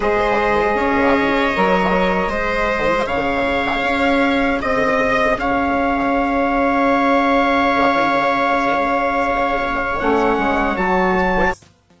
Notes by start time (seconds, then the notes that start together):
0.00 G#3 G#4 C5 D#5
0.74 C#4 C#5
1.55 F#3 A#4
2.27 G#3 G#4 C5
3.06 C#3 C#5 F5
3.83 C#4
4.60 C4 D#5
5.36 C#4 C#5 F5
9.98 A3 C#4 F#5
10.37 G#3
10.76 F#3 F#4 A5